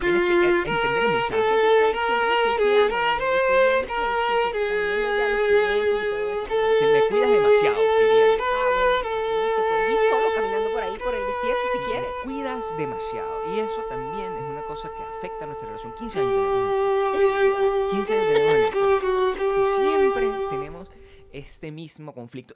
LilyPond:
\new Staff \with { instrumentName = "violin" } { \time 4/4 \tempo 4 = 93 f'4 ais'4 a'4 ais'4 | gis'8 ais'8 c''4 ais'4 gis'4~ | gis'2 a'4 gis'4 | a'4 b'4 a'2~ |
a'4 b'2 a'4~ | a'1~ | a'4 g'2. | a'4 g'8 fis'8 g'2 | }